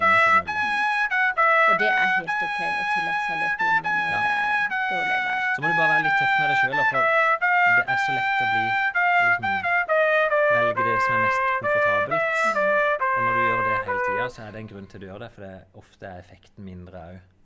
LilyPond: \new Staff \with { instrumentName = "trumpet" } { \time 4/4 \tempo 4 = 134 e''4 gis''4. fis''8 e''4 | fis''4 gis''2. | a''8 gis''2 fis''4.~ | fis''8 gis''4 g''4. a''8 e''8~ |
e''8 f''4 g''2~ g''8 | f''4 g''8 f''8 dis''4 d''4 | c''2 d''4 e''4 | d''4 c''2 b'4 | }